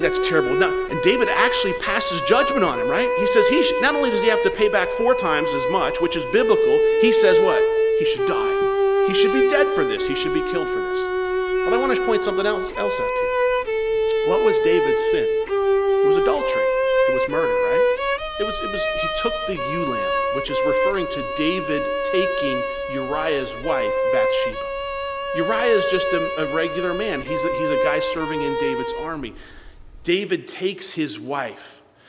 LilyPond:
\new Staff \with { instrumentName = "violin" } { \time 4/4 \tempo 4 = 66 fis'4 b'4 cis''4 b'4~ | b'16 ais'8. b'2 a'4~ | a'4 g'2 fis'4~ | fis'2 b'4 a'4~ |
a'4 g'4 c''4 b'8. cis''16 | dis''4. cis''4 c''8 cis''4~ | cis''2 c''4 cis''4~ | cis''2 c''4 ais'4 | }